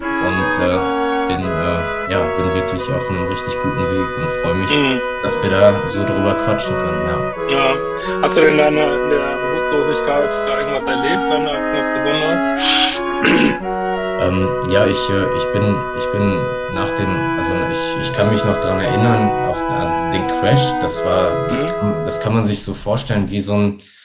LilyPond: <<
  \new Staff \with { instrumentName = "flute" } { \time 4/4 \tempo 4 = 86 cis''4 fis''4 e''2 | dis''1~ | dis''8 e''4 dis''4 cis''4.~ | cis''8 dis''2 e''4 fis''8~ |
fis''8 dis''4 e''8 fis''8 gis''4 fis''8 | e''8 dis''2.~ dis''8 | gis''2 e''4 fis''4 | gis''4 fis''4 e''2 | }
  \new Staff \with { instrumentName = "oboe" } { \time 4/4 gis'4 cis''4 b'4 cis''4 | b'1~ | b'2.~ b'8 ais'8~ | ais'8 b'2. ais'8~ |
ais'8 gis'2 cis''8 b'8 ais'8~ | ais'8 b'2.~ b'8~ | b'1~ | b'1 | }
  \new Staff \with { instrumentName = "clarinet" } { \time 4/4 e'8 dis'8 cis'4 gis'4 fis'4~ | fis'1~ | fis'8 e'4 fis'4 gis'4 fis'8~ | fis'2~ fis'8 gis'4 cis'8~ |
cis'8 dis'4 cis'8 dis'8 f'4 fis'8~ | fis'1 | e'2 gis'4 fis'4 | e'4. dis'8 gis'2 | }
  \new Staff \with { instrumentName = "bassoon" } { \time 4/4 cis'8 b8 ais4 gis4 ais4 | b2.~ b8 ais8~ | ais8 gis4 fis4 e4 fis8~ | fis8 b,4 b8 ais8 gis4 ais8~ |
ais8 c'4 cis'4 cis4 fis8~ | fis8 b2.~ b8 | e2 e'4 dis'4 | e'4 b4 e2 | }
>>